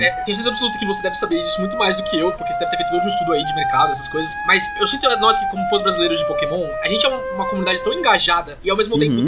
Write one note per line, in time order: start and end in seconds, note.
0.00 0.26 F#5
0.29 1.31 G#5
1.31 2.36 D#5
2.37 3.43 F5
3.43 3.95 G5
3.95 5.00 G#5
5.00 5.53 G5
5.55 5.78 F5
5.78 6.04 D#5
6.04 6.56 D5
6.60 6.84 D#5
6.84 7.10 D5
7.10 8.15 C5